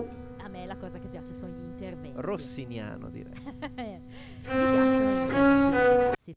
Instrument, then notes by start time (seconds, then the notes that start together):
double bass
0.00 B3
4.48 C4
5.32 C#4
5.72 B3